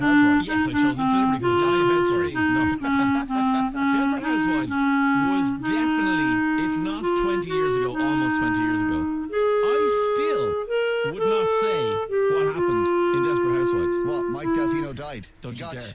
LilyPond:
\new Staff \with { instrumentName = "clarinet" } { \time 4/4 \tempo 4 = 129 d'4 dis'8 d'8 c'4 f'4~ | f'4 dis'4 cis'4 c'4 | cis'4 dis'4 cis'2 | dis'2. f'4 |
fis'4 dis'2. | gis'2. ais'4 | a'2 g'4 f'4~ | f'2. e'4 | }